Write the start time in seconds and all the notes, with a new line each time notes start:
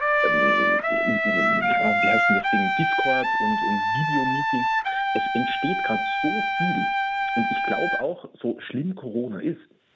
0.00 D5
0.82 E5
1.61 F5
2.43 G5
3.23 A5
4.84 G5